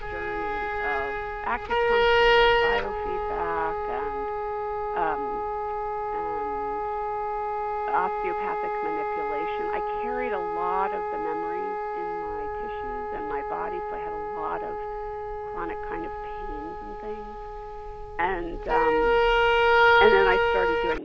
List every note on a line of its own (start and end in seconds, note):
0.00 1.69 G#4
1.69 2.82 A#4
2.83 18.67 G#4
18.68 20.95 A#4